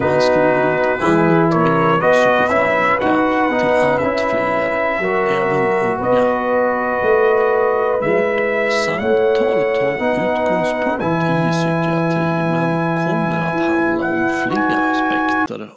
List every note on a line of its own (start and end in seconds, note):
0.00 1.00 B3
0.00 0.99 D#4
0.00 1.00 F#4
0.00 1.48 B4
0.99 2.01 E3
0.99 1.99 E4
0.99 1.50 G#4
1.50 2.00 A#4
1.50 2.00 C#5
2.00 2.49 B3
2.00 2.49 F#4
2.00 5.00 B4
2.00 2.48 D#5
2.48 2.99 C#4
2.48 2.99 E4
2.48 2.98 E5
3.00 3.49 D#4
3.00 3.50 F#4
3.00 3.98 F#5
3.49 3.99 B3
3.49 4.01 D#4
3.98 4.99 C#4
3.98 5.02 E4
3.98 5.97 E5
4.99 5.99 F#3
4.99 7.99 F#4
4.99 5.98 A#4
5.98 7.00 B3
5.98 8.98 B4
5.98 8.01 D#5
7.01 8.00 A3
7.99 9.00 G#3
7.99 9.99 E4
7.99 8.98 E5
8.98 9.99 A3
8.98 9.99 C#5
8.98 10.98 F#5
9.99 10.99 B3
9.99 10.99 D#4
9.99 15.46 B4
10.99 13.51 E3
10.99 14.49 E4
10.99 13.99 G#5
13.51 14.46 E4
14.00 14.50 F#5
14.46 15.46 D#4
14.46 15.46 F#4
14.54 15.46 G#5